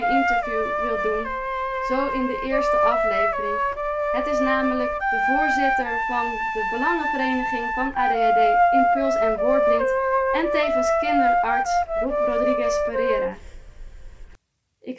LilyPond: \new Staff \with { instrumentName = "flute" } { \time 4/4 \tempo 4 = 144 f''4 d''2 c''4~ | c''2 d''4 e''4 | cis''4 d''2. | g''2 a''2~ |
a''2. g''8 f''8~ | f''4. e''4 d''4 c''8~ | c''4 d''8 e''4 f''4 g''8 | f''8 e''8 d''2 c''4 | }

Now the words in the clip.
een interview wil doen. Zo in de eerste aflevering. Het is namelijk de voorzitter van de Belangenvereniging van ADHD, Impuls en Woordblind en tevens kinderarts Rob Rodriguez Pereira. Ik